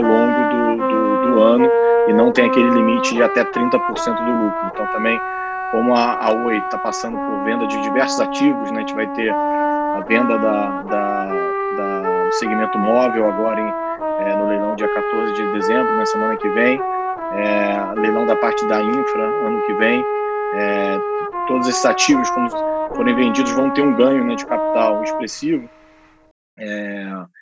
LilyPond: \new Staff \with { instrumentName = "trombone" } { \time 4/4 \tempo 4 = 76 d'4 c'4 ais4 c'4 | g'8 f'8 e'4 fis'2~ | fis'4 cis'2~ cis'8. d'16~ | d'8. cis'4 fis'8 g'4 a'8 fis'16~ |
fis'8. e'4 dis'4 gis'4 a'16~ | a'8. gis'8 fis'8 e'4 gis'4~ gis'16~ | gis'2. f'8 fis'8 | f'8 dis'8 cis'2 dis'4 | }